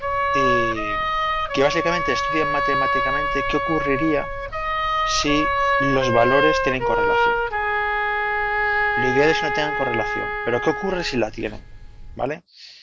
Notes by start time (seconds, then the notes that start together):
0.00 C#5
0.75 D#5
1.49 C#5
4.51 D#5
5.26 C#5
5.99 C5
6.79 A#4
7.50 G#4